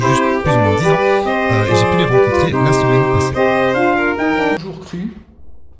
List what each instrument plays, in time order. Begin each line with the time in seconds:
0.00 tuba C4, saxophone E4, violin G4, trumpet C5
0.44 tuba B3, saxophone D4, trumpet D5
0.63 violin A4
0.81 tuba G3, saxophone G4, violin B4
1.24 tuba C4, violin C5, trumpet D#5
1.66 tuba F3, saxophone G#4, trumpet D5
2.08 tuba G3, saxophone G4, violin B4
2.28 saxophone F4
2.50 tuba C3, saxophone D#4, violin G4, trumpet C5
3.33 tuba C4, saxophone G4, violin C5, trumpet D#5
3.73 tuba D4, saxophone F4, trumpet F5
3.97 violin A#4
4.17 saxophone D#4, tuba D#4, trumpet G5
4.36 saxophone D4